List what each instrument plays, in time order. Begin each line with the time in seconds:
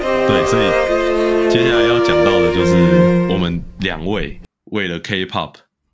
0.00 cello C4, viola G4, violin C5 D#5
0.44 cello A#3
0.87 cello A3, viola F4
1.71 cello A#3, violin A#4 D5
2.57 cello F3, violin C5